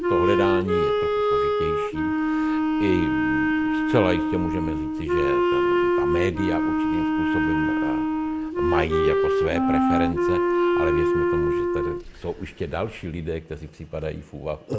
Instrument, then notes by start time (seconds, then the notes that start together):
clarinet
0.00 F4
0.64 G#4
1.91 D#4
5.05 F4
6.32 D#4
8.52 F4
8.87 G4
9.49 C4
10.13 F4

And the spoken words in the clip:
To hledání je trochu složitější. I zcela jistě můžeme říci, že ten, ta média určitým způsobem eh, mají jako své preference, ale věřme tomu, že tady jsou ještě další lidé, kteří připadají v úvahu.